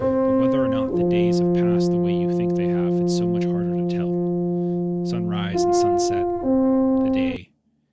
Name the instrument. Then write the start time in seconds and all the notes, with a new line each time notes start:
tuba
0.00 C4
0.91 F3
5.53 F4
6.42 C4